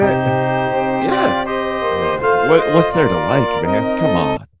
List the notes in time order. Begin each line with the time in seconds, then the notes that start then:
0.00 C3 D#4 G4 C5
0.71 C4
1.09 F4 D5
1.45 G4 C5 D#5
1.81 A#3
2.19 A3 F4 F5
2.57 D#5
2.91 A#3 A#4 D5
3.63 C4 D#4 D#5
4.03 A4